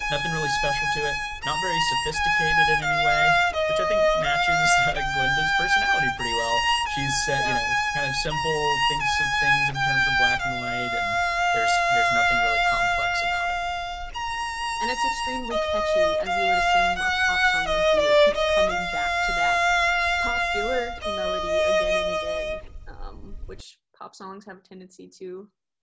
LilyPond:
\new Staff \with { instrumentName = "violin" } { \time 4/4 \tempo 4 = 85 gis''2 ais''4 gis''4 | f''4 dis''4 f''4 g''4~ | g''8. ais''4 gis''2 ais''16~ | ais''8. gis''4 g''4 f''4~ f''16~ |
f''1 | ais''2 dis''4 f''4 | fis''4 dis''8 d''8 dis''8 f''4.~ | f''4.~ f''16 dis''2~ dis''16 | }